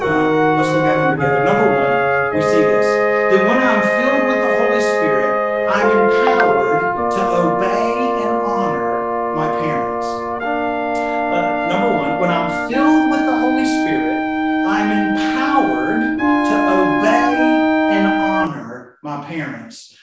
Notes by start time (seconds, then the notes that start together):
0.00 D#3 F#4 A#4 F#5
0.57 C5
1.17 C#3 G#4 C#5 F5
2.31 G#3 C5 D#5
5.77 A3 F4 F5
6.94 A#3 A#4 D5
10.39 D4 F5
12.71 D#4 G5
16.17 D4 F4 G#5
17.30 D#4 G5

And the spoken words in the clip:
Uh, let's look at them together. Number one, we see this that when I'm filled with the Holy Spirit, I'm empowered to obey and honor my parents. Uh, number one, when I'm filled with the Holy Spirit, I'm empowered to obey and honor my parents.